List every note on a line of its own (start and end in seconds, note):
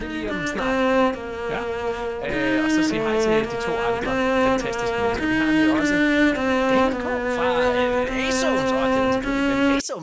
0.00 0.27 D#4
0.28 0.57 D4
0.58 1.14 C4
1.14 2.29 A#3
2.32 2.90 D#4
2.90 3.44 A3
3.44 4.02 A#3
4.05 4.59 C4
4.59 5.17 A#3
5.18 5.76 D#4
5.78 6.35 D4
6.35 6.92 C4
6.92 8.07 B3
8.07 9.23 C4
9.23 9.80 C#4